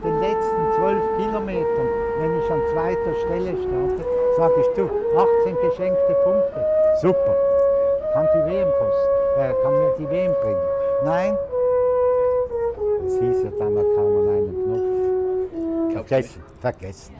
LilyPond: \new Staff \with { instrumentName = "horn" } { \time 4/4 \tempo 4 = 120 a'2. ais'4~ | ais'2. fis'4 | b'4. ais'16 gis'16 ais'4 b'8 cis''8~ | cis''4 dis''4 cis''2 |
dis''4 cis''2 c''4 | cis''2. b'4~ | b'4 ais'8 gis'8 fis'4 gis'4~ | gis'4 fis'2 e'4 | }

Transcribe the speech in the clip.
den letzten zwölf Kilometern, wenn ich an zweiter Stelle starte, sage ich, du, 18 geschenkte Punkte. Super. Kann die WM kosten. Äh, kann mir die WM bringen. Nein. Es hieß ja dann, da kam man einen Knopf. Vergessen, vergessen,